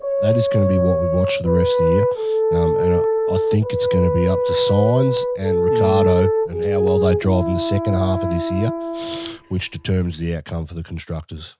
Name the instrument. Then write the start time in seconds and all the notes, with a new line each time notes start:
horn
0.00 C#5
1.44 B4
2.16 A4
3.62 B4
5.41 A4
6.51 G#4
7.22 E4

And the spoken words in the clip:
that is going to be what we watch for the rest of the year, um, and I, I think it's going to be up to Sainz and Ricciardo and how well they drive in the second half of this year, which determines the outcome for the constructors.